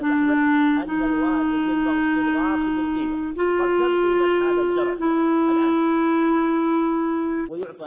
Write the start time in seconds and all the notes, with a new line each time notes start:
0.00 D4
0.84 D#4
3.35 F4
4.98 E4